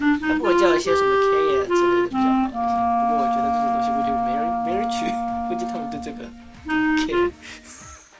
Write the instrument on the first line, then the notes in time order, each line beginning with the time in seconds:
clarinet
0.00 D4
0.20 D#4
0.41 F4
0.84 G4
1.66 F4
2.10 C4
2.50 A#3
6.65 D#4
7.09 F4